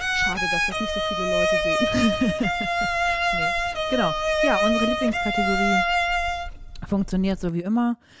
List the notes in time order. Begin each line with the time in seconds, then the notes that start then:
0.00 F#5
0.37 G#5
0.71 D#5
2.42 F5
3.74 D#5
5.12 F5